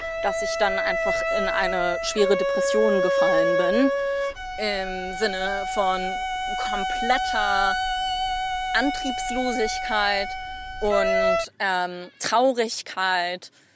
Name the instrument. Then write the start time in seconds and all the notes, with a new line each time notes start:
violin
0.00 E5
2.17 C#5
4.34 F#5
10.90 E5